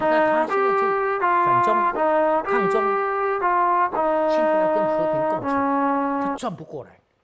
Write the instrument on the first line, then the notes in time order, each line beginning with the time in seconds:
trombone
0.00 D#4
0.49 G4
1.20 F4
1.95 D#4
2.45 G4
3.41 F4
3.95 D#4
5.41 C#4